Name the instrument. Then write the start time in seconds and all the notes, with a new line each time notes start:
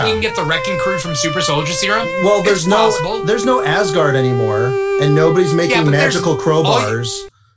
violin
0.00 A4
0.25 A#4
0.51 C5
1.04 D5
1.56 C5
2.63 B4
3.10 G4